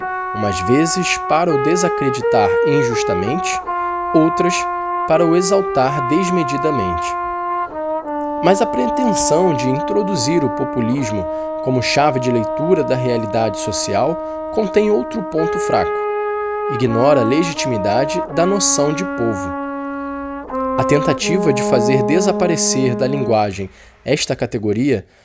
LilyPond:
\new Staff \with { instrumentName = "trombone" } { \time 4/4 \tempo 4 = 82 fis'2 gis'4 ais'4 | gis'8 fis'8 f'2 g'4 | f'2~ f'8 dis'8 d'4~ | d'2. dis'4~ |
dis'1~ | dis'4 gis'2 cis'4 | dis'4 cis'2. | c'4 gis2. | }